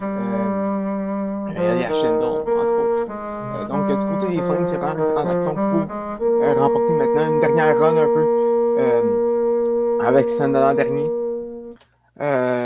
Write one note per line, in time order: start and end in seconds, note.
0.00 1.54 G3
1.55 1.86 F3
1.86 2.44 D#3
2.44 3.06 A#3
3.07 3.69 G#3
3.70 4.32 G3
4.34 4.96 F3
4.96 5.22 D#3
5.22 5.53 F3
5.54 5.85 G3
5.88 6.18 G#3
6.18 11.75 A#3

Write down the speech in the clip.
euh, aller à Shendon, entre autres. Euh, donc, du côté des Flames, c'est vraiment une transaction pour euh, remporter maintenant une dernière run un peu euh, avec de l'an dernier.